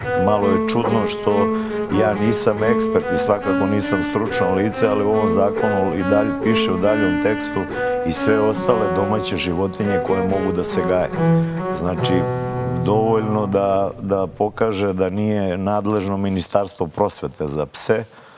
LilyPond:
\new Staff \with { instrumentName = "double bass" } { \time 4/4 \tempo 4 = 140 b4 a4 gis4 a4 | gis8 fis8 gis4 a4 b4 | cis'4 d'4 b4 c'4 | a4 b4 cis'4 a4 |
d'2 b4 cis'4 | fis2. b8 ais8 | gis4 fis4 e4 fis4 | b,1 | }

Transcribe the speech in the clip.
Malo je čudno što ja nisam ekspert i svakako nisam stručno lice, ali u ovom zakonu i dalje piše u daljom tekstu i sve ostale domaće životinje koje mogu da se gaje. Znači, dovoljno da, da pokaže da nije nadležno ministarstvo prosvete za pse,